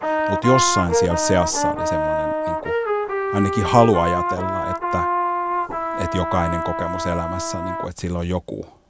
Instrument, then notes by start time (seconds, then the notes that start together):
trombone
0.02 D#4
0.43 F4
0.88 A#3
1.08 D#4
1.54 D4
1.76 D#4
2.64 A#4
2.85 G#4
3.08 G4
3.93 F4
4.38 E4
4.81 F4
5.71 E4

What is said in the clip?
Mutta jossain siellä seassa oli semmoinen niin ainakin halu ajatella, että– että jokainen kokemus elämässä, niin kuin, että sillä on joku,